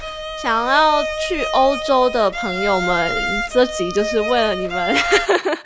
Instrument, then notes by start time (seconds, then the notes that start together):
violin
0.00 D#5
2.32 F5
3.50 D#5
4.70 F5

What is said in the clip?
想要去欧洲的朋友们，这集就是为了你们